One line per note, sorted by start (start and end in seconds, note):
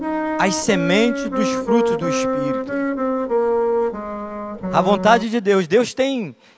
0.00 0.65 D#4
0.66 1.30 C#4
1.30 1.63 C4
1.65 1.98 A#3
2.00 2.65 C4
2.66 2.96 C#4
2.96 3.28 C4
3.28 3.92 A#3
3.92 4.57 G#3
4.61 5.24 F#3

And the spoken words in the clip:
as sementes dos frutos do Espírito. A vontade de Deus, Deus tem,